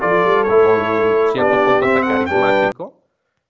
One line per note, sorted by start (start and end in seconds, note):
0.00 0.24 F3
0.00 0.46 F4
0.00 1.36 A4
0.00 0.43 D5
0.24 0.47 G3
0.43 1.38 A3
0.43 1.37 E4
0.43 1.34 C#5
1.36 1.83 B3
1.36 1.82 D4
1.36 2.05 G4
1.36 1.81 D5
1.81 2.28 C4
1.81 2.29 C4
1.81 2.02 E5
2.02 2.28 A4
2.02 2.25 F#5
2.26 2.72 G3
2.26 2.72 D4
2.26 2.72 B4
2.26 2.71 G5